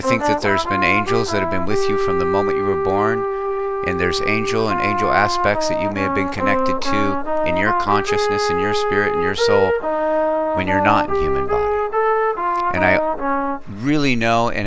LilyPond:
\new Staff \with { instrumentName = "trombone" } { \time 4/4 \tempo 4 = 141 c'8 d'8 e'8 f'4 g'8 e'4 | g'1~ | g'2. f'4~ | f'4 dis'4 cis'4 c'4 |
cis'4 dis'4 f'8 g'8 gis'4~ | gis'2 ais'4 dis'4~ | dis'4 d'4 g'4 gis'4 | a'4 f'4 dis'4 cis'4 | }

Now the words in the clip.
think that there's been angels that have been with you from the moment you were born, and there's angel and angel aspects that you may have been connected to in your consciousness, in your spirit, in your soul when you're not in human body. And I really know and